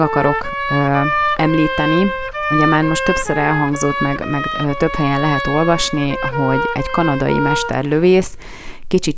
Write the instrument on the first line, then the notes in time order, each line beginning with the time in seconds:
oboe
0.00 A4
0.43 C#5
0.93 D5
1.37 C5
2.33 D5
2.81 C5
3.25 G#4
3.72 C#5
4.21 D#5
4.67 C#5
6.08 C5
6.31 A#4
6.76 C5
7.26 A#4